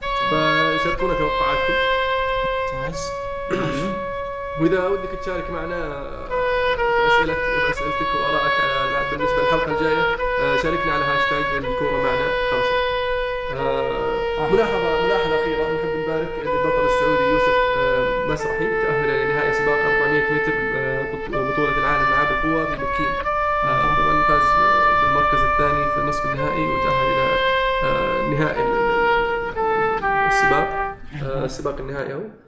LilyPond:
\new Staff \with { instrumentName = "oboe" } { \time 4/4 \tempo 4 = 62 cis''4 c''2 cis''4~ | cis''2~ cis''8 b'8 ais'8 b'8 | cis''4. b'8 ais'8 b'8 cis''4 | b'2 ais'2~ |
ais'4 b'2 a'4~ | a'2 d''4. cis''8 | d''2.~ d''16 c''8.~ | c''4. ais'4 a'8 g'4 | }